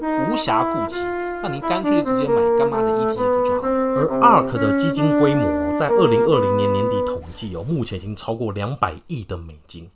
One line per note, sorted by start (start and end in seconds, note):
0.00 0.45 D#4
0.45 0.90 E4
0.90 1.58 F4
1.61 1.82 E4
1.82 2.04 D4
2.04 2.26 C4
2.26 2.70 A#3
2.70 3.15 A3
3.15 3.60 B3
3.61 4.06 C4
4.07 4.51 C3
4.53 4.95 C#4
4.95 5.85 D4
5.87 6.29 A#3
6.29 7.18 B3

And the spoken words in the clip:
无暇顾及，那您干脆就直接买干妈的 ETF 就好了。而 ARK 的基金规模在二零二零年年底统计哦，目前已经超过两百亿的美金。